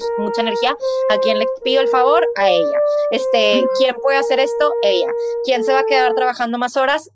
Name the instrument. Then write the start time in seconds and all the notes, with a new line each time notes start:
horn
0.00 A#4
0.80 C5
1.61 A#4
2.35 D5
3.14 C5
3.94 A#4
5.52 A4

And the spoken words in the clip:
mucha energía, ¿a quién le pido el favor? A ella. Este, ¿quién puede hacer esto? Ella. ¿Quién se va a quedar trabajando más horas?